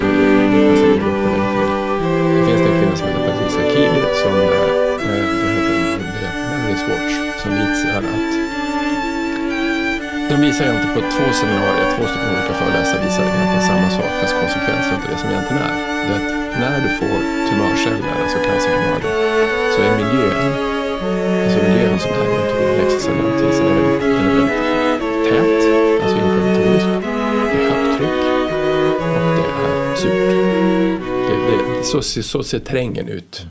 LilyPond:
<<
  \new Staff \with { instrumentName = "violin" } { \time 4/4 \tempo 4 = 60 g'8 a'8 b'4 c''4 d''4~ | d''4 e''4 fis''4. g''8 | a''4. g''8 fis''4 g''4 | fis''8 g''8 a''4 g''4 fis''4~ |
fis''8 g''8 a''4 gis''4 fis''4 | e''8 dis''2~ dis''8 cis''4 | e''4 cis''4 dis''4 e''4 | dis''4 cis''2 b'4 | }
  \new Staff \with { instrumentName = "violin" } { \time 4/4 d'4 g'2~ g'8 a'8 | b'4 a'2.~ | a'2. b'8 cis''8 | d''2. a'4~ |
a'2 b'4 cis''4~ | cis''2 c''4 gis'4~ | gis'4 a'2 gis'4 | fis'8 b'4. ais'4 fis'4 | }
  \new Staff \with { instrumentName = "viola" } { \time 4/4 b8 c'8 d'4 e'4 d'4 | g'4 e'4 d'2 | e'8 d'8 e'4 d'2 | cis'4 fis'4 d'2~ |
d'4 e'4 d'4 a'4 | gis'4 a'4 gis'8 fis'8 e'4 | cis'8 dis'8 e'4 fis'4 b8 cis'8 | dis'8 fis'8 gis'4 fis'8 e'8 dis'4 | }
  \new Staff \with { instrumentName = "cello" } { \time 4/4 g2 e4 b,4 | b4 cis'4 d'2 | cis'2 d'4 b4 | ais4 fis4 b8 cis'8 d'4~ |
d'4 cis'4 b4 a8 b8 | cis'4 fis4 gis4 cis4 | cis'8 b8 a4 fis4 gis8 ais8 | b8 dis8 e8 cis8 fis4 b,4 | }
>>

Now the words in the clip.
Eh, Vi kan säkert lägga upp en länk till det. Det finns en kvinna som heter Patricia Kili som, eh, nej, det heter det är Melody Swartz, som visar att de visar egentligen på två seminarier, två stycken olika föreläsare visar egentligen samma sak fast konsekvensen av det som egentligen är. Det är att när du får tumörceller, alltså cancertumörer, så är miljön, alltså miljön som är runt omkring den extracellulära matrisen, är väldigt, den är väldigt tät, alltså inflammatorisk. Det är högt tryck och det är surt. Det, det, så, så ser trängen ut.